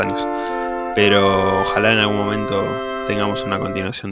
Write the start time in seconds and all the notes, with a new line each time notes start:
0.00 D4 F4 A4 F5
0.46 C4
0.94 B3 G4 D5
1.92 C4 C5 E5